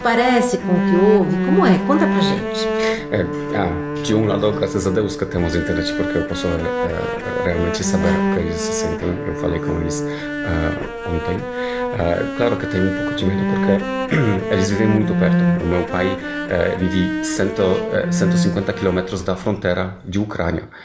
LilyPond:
\new Staff \with { instrumentName = "cello" } { \time 4/4 \tempo 4 = 100 b4 g4 fis4 g4 | a4 d2.~ | d4 d'4. cis'8 b8 ais8 | b8 a8 g4 a4 d4~ |
d4 d'4 ais4 b4 | cis'4 d'4 g4 c'8 ais8 | a8 g8 f4 ais8 c'8 d'8 ais8 | dis'4 a4 f4 ais4 | }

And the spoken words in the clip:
Parece com o que houve? Como é? Conta pra gente. É, ah, de um lado, graças a Deus que temos internet, porque eu posso uh, realmente saber o que eles se sentem. Eu falei com eles uh, ontem. Uh, claro que tenho um pouco de medo, porque eles vivem muito perto. O meu pai eh, vive cento, eh, 150 quilômetros da fronteira de Ucrânia.